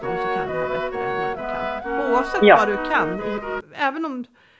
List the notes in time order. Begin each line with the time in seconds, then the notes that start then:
0.00 A#3 F#4 C#5 F#5
0.46 B3 B4 D#5
0.67 E5
0.91 A#3 C#5 F#5
1.35 G#3 B3 B4 E5
1.80 A#3 C#4 F#4 F#5
2.04 E5
2.24 B3 D#5
2.72 D#4
2.93 A#3
3.16 G#3 G#4 B4
3.41 F#4 A#4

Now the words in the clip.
någon som kan det här bättre än vad du kan. Oavsett ja. vad du kan, även om